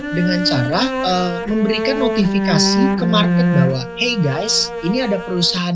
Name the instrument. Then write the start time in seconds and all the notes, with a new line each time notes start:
cello
0.00 D4
0.73 C4
1.10 A#3
1.48 A3
2.24 G3
2.98 F3
3.70 A#3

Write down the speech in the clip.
Dengan cara uh, memberikan notifikasi ke market bahwa hey guys, ini ada perusahaan